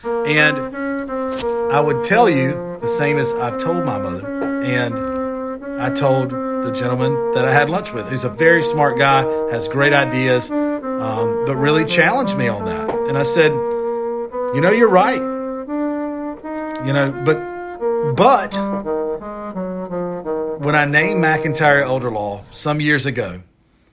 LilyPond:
\new Staff \with { instrumentName = "bassoon" } { \time 4/4 \tempo 4 = 86 ais8 c'8 cis'8 c'8 ais4 f4 | ais4 c'4 cis'4 c'4 | cis'4 c'4 ais4 gis4 | ais4 dis4 dis'4 d'8 c'8 |
ais8 a8 f8 g8 a8 ais4.~ | ais8 b4 c'4 d'4 dis'8~ | dis'8 f'4 ais8 gis8 g8 dis8 gis8 | fis8 f8 dis8 cis8 dis4 gis,4 | }